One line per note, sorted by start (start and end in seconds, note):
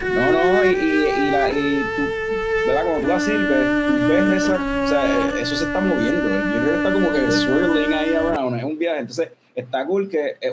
0.00 0.74 F#4
0.74 1.50 G4
1.51 3.03 A4
3.03 4.54 D4
4.54 5.30 C#4
5.30 8.33 D4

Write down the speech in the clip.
No, no, y, y, y la, y tú, ¿verdad? Cuando tú la sirves, tú ves esa, o sea, eh, eso se está moviendo, el glitter está como que swirling ahí around, es un viaje, entonces está cool que es